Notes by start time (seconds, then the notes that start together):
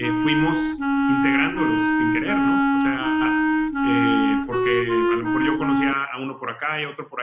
0.00 D#4
0.77 C#4
1.53 D#4
2.23 C#4
2.99 D#4
3.70 C#4
4.48 F#4
4.86 F4
5.21 D#4
5.57 C#4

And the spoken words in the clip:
fuimos integrándolos sin querer, ¿no? O sea, eh, porque a lo mejor yo conocía a uno por acá y a otro por